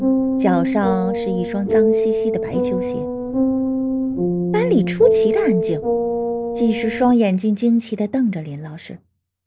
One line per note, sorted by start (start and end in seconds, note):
0.00 0.82 C4
0.82 1.66 A#3
1.68 2.52 A3
2.52 3.33 B3
3.33 4.16 C4
4.16 4.99 F3
5.00 5.82 A3
5.82 7.07 A#3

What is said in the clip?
脚上是一双脏兮兮的白球鞋。班里出奇的安静，几十双眼睛惊奇的瞪着林老师。